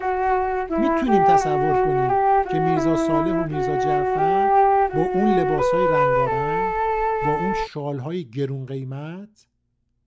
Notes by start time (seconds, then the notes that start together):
0.00 F#4
0.69 E4
1.07 G4
1.39 F#4
2.08 G4
2.45 F#4
2.76 E4
3.51 F#4
4.18 G4
4.89 F#4
5.58 B4
6.26 A4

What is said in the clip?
می‌تونیم تصور کنیم که میرزا صالح و میرزا جعفر با اون لباس های رنگارنگ با اون شال های گرون قیمت